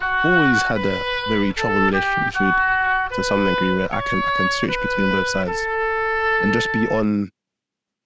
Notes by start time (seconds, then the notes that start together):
0.00 F#4
0.74 B4
1.56 A4
1.92 G4
2.34 F#4
3.10 B4
3.91 C#5
4.68 B4
5.46 A4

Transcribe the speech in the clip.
Always had a very troubled relationship with food to some degree where I can I can switch between both sides and just be on